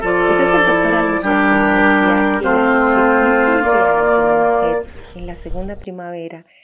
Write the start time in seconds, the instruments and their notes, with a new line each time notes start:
0.00 bassoon F3, clarinet F4, oboe A4, flute D5
0.66 clarinet E4
1.22 bassoon G3, clarinet D4, oboe G4, flute A#4
2.41 bassoon A3, clarinet C4, oboe F4, flute C5
3.60 clarinet A#3, bassoon A#3, flute D5